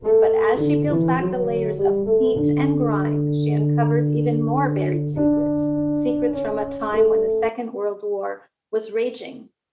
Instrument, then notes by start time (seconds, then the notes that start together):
tuba
0.03 A3
0.57 D3
0.90 E3
1.20 F#3
1.78 G3
2.06 A3
2.36 D3
5.16 D4
6.32 C#4
6.93 A3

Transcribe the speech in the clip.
but as she peels back the layers of paint and grime, she uncovers even more buried secrets secrets from a time when the Second World War was raging,